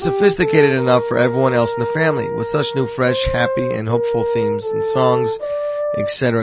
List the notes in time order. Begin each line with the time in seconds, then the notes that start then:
0.00 G4
0.38 A4
0.76 A#4
3.04 C5
3.86 A#4
4.62 A4
5.40 D5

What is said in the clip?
sophisticated enough for everyone else in the family. With such new, fresh, happy, and hopeful themes and songs, etc.,